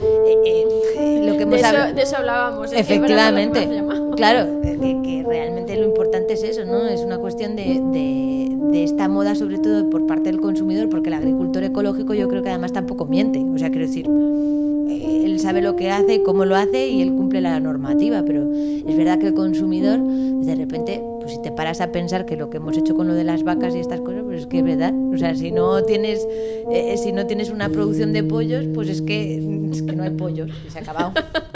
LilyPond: \new Staff \with { instrumentName = "tuba" } { \time 4/4 \tempo 4 = 63 a4 d'4 cis'4 d'4~ | d'4 c'8 ais8 a4 ais4 | c'4 d'4 dis'4.~ dis'16 c'16~ | c'8. b4 c'4 d'4 dis'16~ |
dis'16 f'8 g'4 c'4 d'4 dis'16~ | dis'8. c'4 ais2 dis'16~ | dis'8. b4 c'4 a4~ a16 | ais4 dis2. | }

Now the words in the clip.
eh, eh, lo que hemos de, eso, de eso hablábamos. Efectivamente. claro, que, que, realmente lo importante es eso, ¿no? Es una cuestión de, de, de, esta moda, sobre todo por parte del consumidor, porque el agricultor ecológico yo creo que además tampoco miente. O sea, quiero decir, eh, él sabe lo que hace, cómo lo hace y él cumple la normativa, pero es verdad que el consumidor, de repente, pues si te paras a pensar que lo que hemos hecho con lo de las vacas y estas cosas, pues es que es verdad. O sea, si no tienes, eh, eh, si no tienes una producción de pollos, pues es que, es que no hay pollos y se ha acabado.